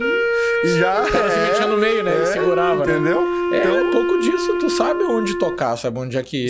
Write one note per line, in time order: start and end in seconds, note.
0.00 0.92 A#4
0.92 2.33 G#4
2.35 2.82 F#4
2.83 5.60 F4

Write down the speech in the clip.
e já. O cara se metia no meio, né? Ele segurava, né? Entendeu? É, Então, pouco disso, tu sabe onde tocar, sabe onde é que.